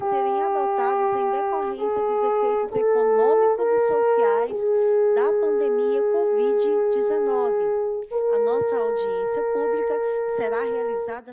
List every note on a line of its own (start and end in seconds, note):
0.00 1.78 G4
1.78 2.67 G#4
2.71 3.58 A4
3.58 4.47 A#4
4.49 8.07 G#4
8.10 11.19 A#4